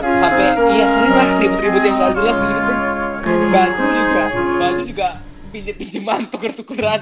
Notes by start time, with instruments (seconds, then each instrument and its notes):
0.00 bassoon C#4, clarinet F4, oboe G#4, flute F5
0.29 bassoon C4, clarinet D#4
0.55 bassoon A#3, clarinet C#4, oboe A#4
0.82 bassoon G#3
1.07 bassoon F#3, flute D#5
1.60 bassoon G#3, clarinet C4, oboe G#4
1.88 oboe D#4
2.14 bassoon C#3, clarinet G#3, oboe F4, flute C#5
3.23 bassoon F3, clarinet F4, oboe G#4
3.48 bassoon F#3
3.75 bassoon G#3, clarinet D#4, flute C5
4.28 bassoon C#3, clarinet F4, flute C#5